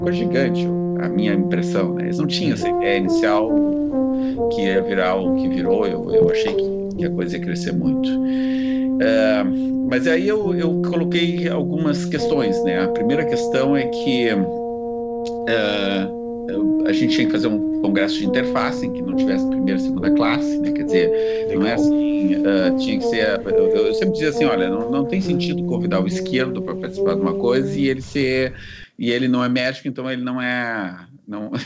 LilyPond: \new Staff \with { instrumentName = "tuba" } { \time 4/4 \tempo 4 = 69 f2. f'8 e'8 | d'8 c'8 ais4 c'8 ais8 a8 g8 | f4 c'2. | f2 ais2~ |
ais2. dis'4~ | dis'4 b4 c'4 d'4 | a4 d'4 c'8 ais8 a4 | ais4 f4 fis4 g4 | }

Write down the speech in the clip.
coisa gigante, a minha impressão, né? Eles não tinham hum. essa ideia inicial que ia virar o que virou, eu, eu achei que, que a coisa ia crescer muito. Uh, mas aí eu, eu coloquei algumas questões, né? A primeira questão é que uh, a gente tinha que fazer um congresso de interface em que não tivesse primeira e segunda classe, né? Quer dizer, Legal. não é assim, uh, tinha que ser. Eu, eu, sempre dizia assim, olha, não, não tem sentido convidar o esquerdo para participar de uma coisa e ele ser e ele não é médico, então ele não é, não,